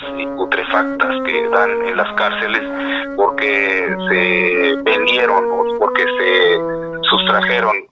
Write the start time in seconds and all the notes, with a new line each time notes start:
0.01 C#3
0.66 C#4
1.00 C4
1.30 A#3
1.94 G#3
2.54 C#4
3.24 C#3
3.87 F#3
4.51 C#4
4.85 B3
5.18 A#3
5.81 B3
6.43 E3
7.10 F#3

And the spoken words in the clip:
y putrefactas que dan en las cárceles porque se vendieron o porque se sustrajeron